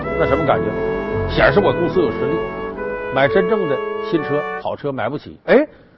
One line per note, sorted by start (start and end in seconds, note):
0.00 0.50 G#3
0.00 4.17 E4
0.00 0.47 B4
0.00 0.49 E5
0.49 1.44 A3
0.49 1.46 A4
0.49 1.44 C#5
1.44 1.91 G#3
1.44 1.93 B4
1.44 1.92 B4
1.92 2.74 A3
1.92 2.76 A4
1.92 2.74 C#5
2.74 3.22 G#3
2.74 3.21 B4
2.74 3.23 B4
3.21 3.71 A3
3.21 4.63 A4
3.21 4.14 C#5
3.71 4.18 G#3
4.14 4.63 F#3
4.14 4.63 F#4
4.14 4.61 D5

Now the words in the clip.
那什么感觉？显示我公司有实力。买真正的新车、好车买不起，哎，